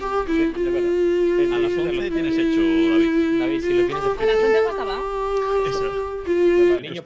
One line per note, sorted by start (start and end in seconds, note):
0.00 0.26 G4
0.27 0.53 E4
0.55 2.10 F4
2.10 3.63 E4
3.63 3.89 F4
3.91 4.17 G4
4.19 4.69 A4
4.69 6.25 G4
6.26 6.78 F4